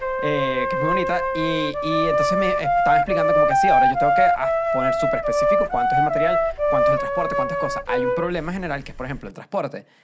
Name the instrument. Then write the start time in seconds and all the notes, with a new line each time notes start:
flute
0.00 C5
1.73 D5
2.62 F5
3.07 D5
3.49 G5
3.93 F5
4.39 E5
5.23 D5
5.69 F#5
6.08 E5
6.58 D5
6.96 C#5
7.87 B4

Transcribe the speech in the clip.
eh, que es muy bonita y, y entonces me estaban explicando como que sí, ahora yo tengo que poner súper específico cuánto es el material, cuánto es el transporte, cuántas cosas. Hay un problema general que es, por ejemplo, el transporte.